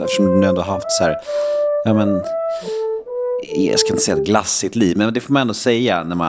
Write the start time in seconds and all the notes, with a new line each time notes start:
0.00 C5
0.64 D5
0.83 E5
1.25 D5
1.86 C#5
2.05 D5
2.23 E5
2.64 A4
3.06 B4
3.48 A4
4.09 G4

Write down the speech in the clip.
Eftersom du ändå haft så här, ja men, jag ska inte säga ett glassigt liv, men det får man ändå säga när man